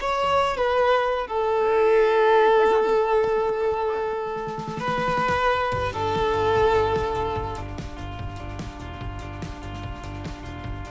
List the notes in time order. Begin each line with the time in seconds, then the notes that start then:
0.00 C#5
0.56 B4
1.27 A4
4.79 B4
5.92 A4